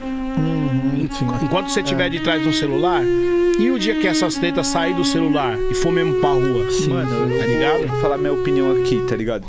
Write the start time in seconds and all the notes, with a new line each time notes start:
0.00 C4
1.08 C#4
2.15 D#4
2.71 F4
3.78 D#4
4.33 C#4
5.39 F#4
7.03 G#4
7.29 A#4
7.88 G#4
8.14 F#4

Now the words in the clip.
uhum. Enquanto você estiver de trás de um celular, e o dia que essas tretas sair do celular e for mesmo pra rua? Sim, Mano, sim, eu tá vou, ligado? vou falar minha opinião aqui, tá ligado?